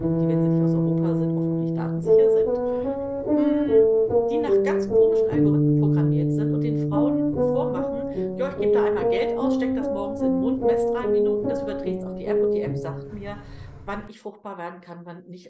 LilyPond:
\new Staff \with { instrumentName = "tuba" } { \time 4/4 \tempo 4 = 147 e1~ | e4 a4 b4 cis'4 | d'4 a4 ais4 g4 | a4 d2.~ |
d4 d'4 b4 cis'4 | fis4 gis4 ais4 c'4 | cis'4 c'4 ais4 gis4 | cis'4 fis4 gis4 cis4 | }